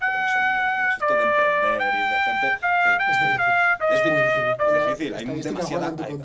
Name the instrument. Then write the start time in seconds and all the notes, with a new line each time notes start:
trumpet
0.00 F#5
1.00 D5
1.79 G5
2.62 F5
2.99 G5
3.38 F5
3.80 D#5
4.58 D5